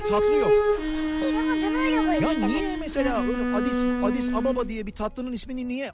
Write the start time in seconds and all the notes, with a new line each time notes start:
0.00 G#4
0.78 D#4
2.94 C#4
3.15 B3